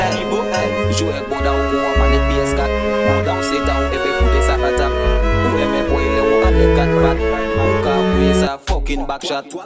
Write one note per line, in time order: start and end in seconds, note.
0.00 1.29 G#3
0.00 3.90 G#4
0.00 1.30 C5
0.00 1.30 D#5
1.29 1.94 C#4
1.29 2.57 C#5
1.29 2.63 E5
1.96 2.59 C#3
2.57 3.24 G#3
2.57 3.23 C5
2.57 3.25 D#5
3.25 3.89 C#4
3.25 4.55 C#5
3.25 3.90 E5
3.89 4.54 A#3
3.89 5.20 F#4
3.89 4.24 F#5
4.24 4.57 E5
4.55 4.88 B3
4.55 6.19 B4
4.55 5.22 D#5
4.92 5.20 A3
5.20 5.86 G#3
5.20 7.81 E4
5.20 5.54 E5
5.56 5.87 D#5
5.86 6.51 A3
5.86 6.51 C#5
6.19 6.84 A4
6.51 7.16 E3
6.51 7.16 B4
6.84 7.17 G#4
7.16 7.48 A3
7.16 8.47 A4
7.16 7.82 C#5
7.52 7.84 G#3
7.81 8.47 F#3
7.81 8.46 F#4
7.81 8.47 D#5